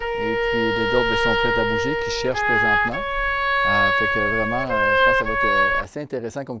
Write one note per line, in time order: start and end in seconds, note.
0.00 2.31 A#4
2.33 2.91 G#4
2.92 4.67 C#5
4.68 5.24 C5
5.24 5.82 C#5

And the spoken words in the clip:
et puis les autres ben, sont prêts à bouger, qui cherchent présentement. Euh, fait que vraiment, euh, je pense que ça va être euh, assez intéressant comme